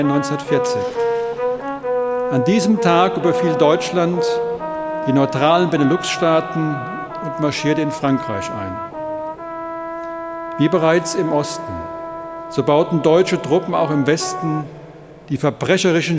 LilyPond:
\new Staff \with { instrumentName = "trombone" } { \time 4/4 \tempo 4 = 131 cis'4 b4 ais4 b8 cis'8 | b2 ais4 b4~ | b4 ais4 dis'2~ | dis'8 fis'2. e'8~ |
e'8 dis'4 e'2 dis'8~ | dis'8 e'2.~ e'8~ | e'1~ | e'2 cis'4 fis'4 | }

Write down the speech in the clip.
1940. An diesem Tag überfiel Deutschland die neutralen Benelux-Staaten und marschierte in Frankreich ein. Wie bereits im Osten, so bauten deutsche Truppen auch im Westen die verbrecherischen